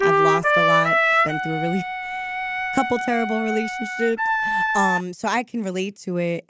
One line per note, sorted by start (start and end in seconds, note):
0.00 0.42 G4
0.43 0.84 D5
0.84 1.27 E5
1.28 4.15 F#5
4.16 5.00 A5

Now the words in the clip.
I've lost a lot, been through a really couple terrible relationships. Um, so I can relate to it.